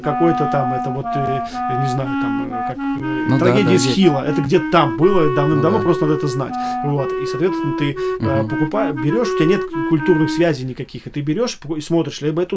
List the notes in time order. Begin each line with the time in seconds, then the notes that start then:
0.00 B3
1.01 A#3
1.50 B3
2.01 C#4
2.48 B3
2.75 C#4
2.98 D#4
3.48 C#4
3.98 B3
4.22 C#4
4.50 D#4
4.74 E4
4.98 F#4
6.45 B3
6.94 F#4
7.43 E4
7.93 F#4
8.20 E4
8.45 D#4
8.70 C#4
8.93 D#4
9.07 E4
9.20 F#4
9.69 E4
9.95 D#4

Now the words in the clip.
какой-то там, это вот, э, не знаю, там, э, как э, ну, трагедия да, да, из Хила, это где-то там было давным-давно, ну, да. просто надо это знать. Вот, и, соответственно, ты угу. покупаешь, берешь, у тебя нет культурных связей никаких, и ты берешь и смотришь, либо это